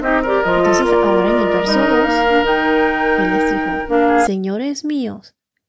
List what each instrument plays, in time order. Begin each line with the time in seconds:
0.00 bassoon C4, clarinet D#4, oboe G4, flute D#5
0.22 clarinet G4, oboe A#4, flute D5
0.43 bassoon F3, clarinet F4, flute D#5
0.63 oboe A4
0.82 bassoon A#3, oboe A#4, flute D5
1.24 bassoon G#3
1.64 bassoon G3, clarinet D#4, flute D#5
1.87 bassoon D#3
2.04 bassoon A#3, flute F5
2.28 clarinet D4
2.42 bassoon D#3, clarinet D#4, flute G5
3.87 bassoon A#3, clarinet D4, flute F5
4.07 oboe G#4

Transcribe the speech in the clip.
Entonces ahora en el verso 2, él les dijo, Señores míos,